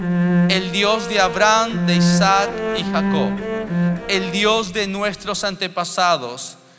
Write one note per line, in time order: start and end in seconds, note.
0.00 0.55 F3
0.55 1.69 A#3
1.72 2.26 F3
2.26 2.52 A#3
2.52 2.80 A3
2.81 3.38 G3
3.39 3.67 A3
3.69 3.97 F3
3.98 4.54 A#3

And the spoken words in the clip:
El Dios de Abraham, de Isaac y Jacob, el Dios de nuestros antepasados,